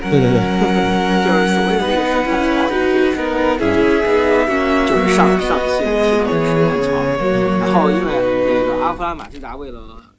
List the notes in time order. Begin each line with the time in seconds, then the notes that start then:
0.00 F#3 C#4 A#4 F#5
1.79 B3 D#4 B4
2.25 C#4 E4
2.68 D#4 F#4
3.14 B3 D#4 A#4
3.58 C#4 E4 G#4 E5
4.05 B3 D#4
4.46 A#3 C#4 F#4
4.93 F#3 A#3
5.38 B3 D#5
5.83 G#3 G#4
6.26 E3 C#5
6.74 C#3
7.18 F#3 A#3 F#4
8.05 B2 D#4 B4